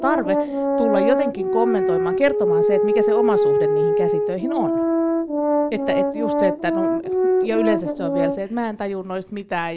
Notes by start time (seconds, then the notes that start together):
0.00 E4
0.23 D4
0.45 C#4
1.33 F#4
2.24 G#4
4.38 E4
5.27 D4
5.71 C#4
6.13 D4
6.58 E4
7.03 F#4
7.49 E4
7.84 D4
7.96 C#4